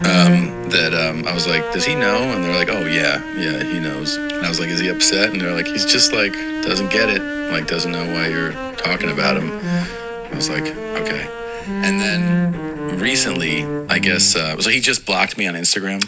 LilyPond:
\new Staff \with { instrumentName = "cello" } { \time 4/4 \tempo 4 = 134 f4 ais,2 ais4 | b4 c'4 d'4 dis'4~ | dis'4 d'4 dis'2 | d'2 dis'4 c'4 |
d'4 ais4 dis'8 cis'8 c'8 ais8 | gis8 g8 gis8 f8 ais4 dis4 | a4 ais4 g4 f4 | dis8 d8 c4 d4 g,4 | }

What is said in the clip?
um, that um, I was like, "Does he know?" And they're like, "Oh yeah, yeah, he knows." And I was like, "Is he upset?" And they're like, "He's just like doesn't get it, like doesn't know why you're talking about him." I was like, "Okay." And then recently, I guess, uh, so he just blocked me on Instagram.